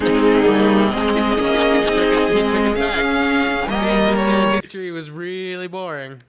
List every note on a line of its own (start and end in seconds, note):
0.00 0.45 G#3
0.00 0.45 C4
0.00 0.92 D#4
0.00 0.90 G#4
0.45 0.93 G3
0.45 0.92 A#3
0.90 1.37 G#3
0.90 1.38 C4
0.90 3.68 G#4
0.90 2.75 D#5
1.37 1.83 A#3
1.37 1.84 C#4
1.85 2.31 C4
1.85 2.31 D#4
2.31 2.76 G#3
2.31 2.74 C4
2.74 3.66 C#4
2.74 3.67 C#4
2.74 3.67 F5
3.67 4.59 G3
3.67 4.60 A#3
3.67 4.60 A#4
3.67 4.15 D#5
4.16 4.60 C#5